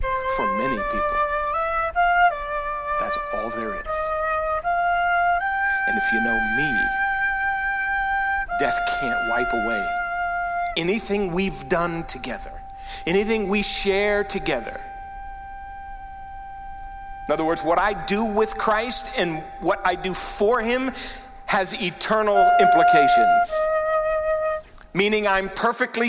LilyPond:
\new Staff \with { instrumentName = "flute" } { \time 4/4 \tempo 4 = 78 c''4 d''4 e''8 f''8 d''4~ | d''4 dis''4 f''4 g''4~ | g''2. f''4~ | f''2 g''2~ |
g''1~ | g''1~ | g''1~ | g''4 f''4. dis''4. | }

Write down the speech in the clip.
for many people, that's all there is. And if you know me, death can't wipe away anything we've done together, anything we share together. In other words, what I do with Christ and what I do for Him has eternal implications. Meaning, I'm perfectly